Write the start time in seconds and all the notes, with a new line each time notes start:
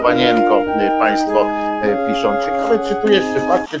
0.00 D4 F4 A#4 F5
0.64 D#4 G5
1.26 G#3 G#4 G#5
1.82 C#4 F5
2.75 F#5
3.03 C4 D#4 G#5